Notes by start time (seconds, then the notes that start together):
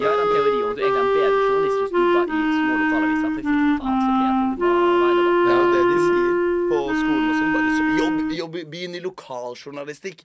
0.00 G#4
0.79 G4
1.91 F4
2.26 D#4
3.41 D4
3.81 C4
4.57 F4
6.84 D#4